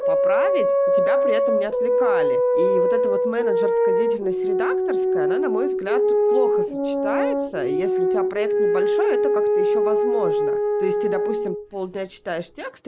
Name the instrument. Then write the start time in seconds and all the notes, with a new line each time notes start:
horn
0.00 C#5
1.69 B4
3.36 A#4
4.21 F#4
5.84 G#4
6.67 C#4
7.53 F#4
8.33 G#4